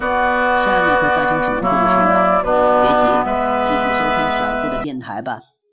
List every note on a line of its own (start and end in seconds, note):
0.00 1.60 B3
0.00 1.62 F#4
0.00 1.62 D5
1.60 2.42 F#3
1.60 2.42 A#3
1.60 2.43 E4
1.60 2.03 C#5
2.04 2.43 D5
2.42 3.23 B2
2.42 4.84 B3
2.42 3.25 D4
2.42 3.24 B4
3.24 4.84 G#3
3.24 4.84 B4
3.24 4.84 E5